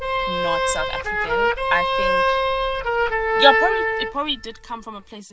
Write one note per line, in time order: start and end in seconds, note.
0.00 1.03 C5
1.04 1.28 G#4
1.28 1.54 A#4
1.56 2.84 C5
2.84 3.10 A#4
3.10 4.13 A4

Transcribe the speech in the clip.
not south african i think yeah probably it probably did come from a place